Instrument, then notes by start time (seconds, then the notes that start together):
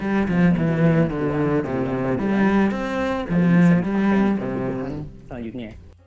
cello
0.00 G3
0.28 F3
0.57 E3
1.10 D3
1.64 C3
2.18 G3
2.71 C4
3.29 F3
3.83 G3
4.38 C3